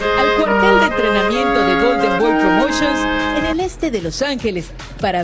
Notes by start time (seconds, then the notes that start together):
0.00 G#3 G#4 C5 D#5
0.44 G3 A#4
0.89 G#3 G#4 C5
1.31 C#4 C#5 F5
1.98 C5
2.19 D#4 A#4 G5
2.66 G#3 C5 G#5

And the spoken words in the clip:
al cuartel de entrenamiento de Golden Boy Promotions en el este de Los Ángeles para